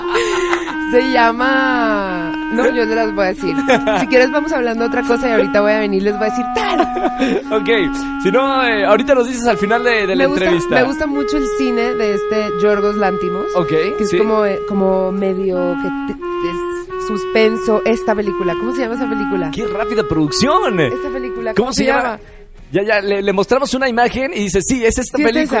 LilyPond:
\new Staff \with { instrumentName = "clarinet" } { \time 4/4 \tempo 4 = 89 f'4 dis'4 d'4 dis'4~ | dis'4 cis'4 dis'4 cis'4~ | cis'4 b2 cis'4~ | cis'2 gis'4 fis'8 f'8 |
dis'8 gis'2.~ gis'8~ | gis'2. cis'4 | f'4 fis'2 f'4 | cis'4 gis'4 fis'2 | }